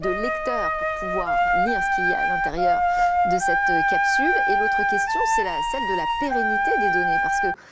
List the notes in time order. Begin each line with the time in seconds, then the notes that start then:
0.01 D#5
1.25 F5
1.66 G5
2.56 F5
3.39 G5
5.06 A5
5.44 A#5
6.28 G5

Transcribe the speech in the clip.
de lecteur pour pouvoir lire ce qu'il y a à l'intérieur de cette capsule, et l'autre question, c'est celle de la pérennité des données, parce que